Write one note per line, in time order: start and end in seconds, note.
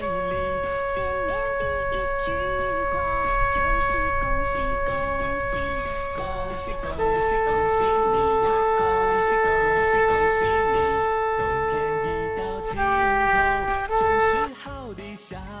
0.00 6.92 C#5
6.98 12.74 A4
12.76 13.89 G4
13.89 14.47 A4